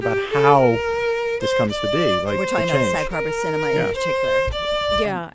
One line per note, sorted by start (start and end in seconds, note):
0.01 0.29 G4
0.30 0.57 A4
0.57 1.39 A#4
1.39 1.67 C5
1.69 2.25 D5
2.25 3.09 C5
3.10 3.94 A#4
3.94 4.50 C5
4.52 5.06 D5